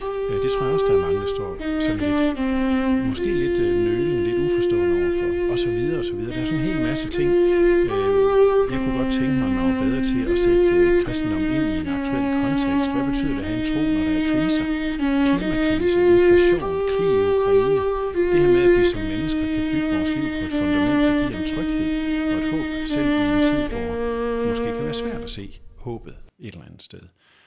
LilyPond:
\new Staff \with { instrumentName = "viola" } { \time 4/4 \tempo 4 = 76 g'2 dis'8 d'8 c'4 | f'1 | dis'4 f'4 g'4 c'4~ | c'4 f'4 dis'4 cis'4~ |
cis'4 dis'2 cis'8 dis'8 | f'4 g'2 f'4 | dis'2 d'4 dis'4~ | dis'4 d'4 ais2 | }